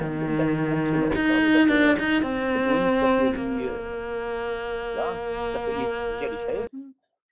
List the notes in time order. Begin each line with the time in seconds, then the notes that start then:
0.00 D#3
1.15 D#4
1.68 D4
1.98 D#4
2.22 C4
3.36 A#3